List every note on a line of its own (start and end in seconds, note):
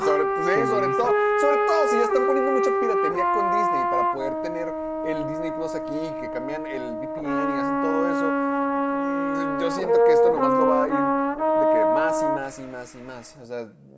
0.00 1.03 G4
1.06 2.09 G#4
2.09 3.13 G4
3.13 4.17 F4
4.17 7.24 D#4
7.24 9.82 C#4
9.84 10.35 A#3
10.37 10.87 C4
10.87 11.37 C#4
11.37 12.41 D#4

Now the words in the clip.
Sobre, sí, sobre todo, sobre todo si ya están poniendo mucha piratería con Disney para poder tener el Disney Plus aquí, que cambian el VPN y hacen todo eso. mm, Yo siento que esto nomás lo va a ir de que más y más y más y más. O sea,